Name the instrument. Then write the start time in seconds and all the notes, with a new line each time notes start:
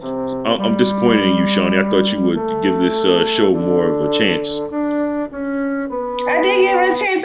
bassoon
0.00 C3
0.57 G3
2.34 A3
3.52 D3
4.70 D4
5.31 C#4
5.89 B3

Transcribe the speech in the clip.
I- I'm disappointed in you, Shawnee. I thought you would give this uh, show more of a chance. I did give it a chance.